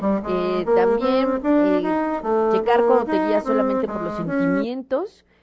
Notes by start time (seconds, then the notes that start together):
0.00 G3
0.22 G#3
0.65 A#3
0.99 C4
1.43 D4
1.82 D#4
2.22 A3
2.64 A#3
3.06 D#4
3.44 C4
3.86 G#3
4.25 C#4